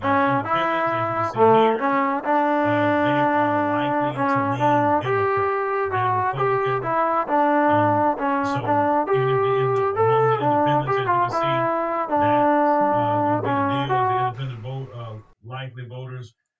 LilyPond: \new Staff \with { instrumentName = "trombone" } { \time 4/4 \tempo 4 = 134 cis'4 e'2 a4 | cis'4 d'2.~ | d'4~ d'16 cis'4 d'4 g'8.~ | g'4~ g'16 fis'4 g'4 e'8.~ |
e'16 d'2 cis'4 d'8.~ | d'16 g'2 a'4 d'8.~ | d'16 g'8 f'8 e'4.~ e'16 d'4~ | d'2 cis'4 fis'4 | }